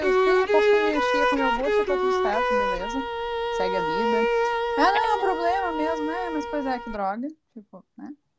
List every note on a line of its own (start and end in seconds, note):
0.02 0.47 F#4
0.47 0.93 G#4
0.93 1.36 B4
1.36 1.59 A#4
1.64 1.87 G#4
1.87 2.33 F#4
2.33 2.79 B4
2.79 6.96 A#4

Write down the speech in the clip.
eu tenho, eu posso comer minha chia com iogurte, tá tudo certo, beleza, segue a vida. Ah, não, é um problema mesmo, né? Mas, pois é, que droga, tipo, né?